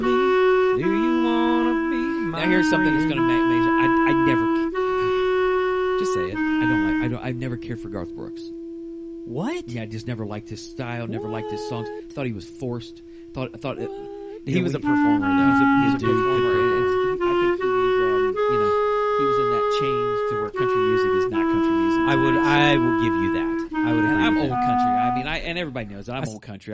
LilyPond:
\new Staff \with { instrumentName = "clarinet" } { \time 4/4 \tempo 4 = 76 fis'4 e'2 dis'4 | e'2 fis'2 | dis'4 e'2.~ | e'1~ |
e'2~ e'8. d'8 cis'8.~ | cis'16 fis'4. f'8 fis'4 gis'8.~ | gis'2 fis'4 e'4~ | e'2 dis'4 b4 | }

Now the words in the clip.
Me? Do you want to be my now here's something that's friend? going to make, make I, I never, Just say it. I don't like, I don't, I've never cared for Garth Brooks. What? Yeah, I just never liked his style, never liked his songs. Thought he was forced. Thought, I thought, it, He Yeah, was we- a performer, though. He's a The he's a dude could performer, and perform. it's, he, I think he was, um, you know, he was in that change to where country music is not country music. I would. so- I will give you that. I would agree. and I'm old that. country. I mean, I and everybody knows I'm old country.